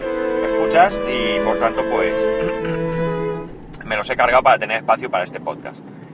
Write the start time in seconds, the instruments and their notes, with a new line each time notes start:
0.00 cello B3, violin E4 C5, viola A4
0.44 cello A3
0.88 cello G#3, viola E4, violin B4 D5
1.73 cello A3, violin A4 C5
2.60 cello E3, violin B4
3.03 violin G#4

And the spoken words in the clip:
escuchas y por tanto pues me los he cargado para tener espacio para este podcast.